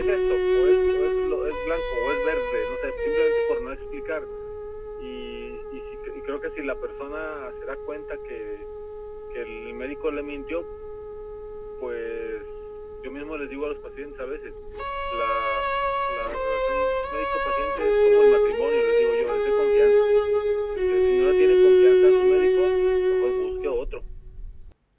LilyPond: \new Staff \with { instrumentName = "viola" } { \time 4/4 \tempo 4 = 81 fis'2 b'2 | ais'4 gis'2.~ | gis'1~ | gis'1~ |
gis'1 | cis''2 c''4 cis''4 | gis'4 ais'4 gis'2 | fis'1 | }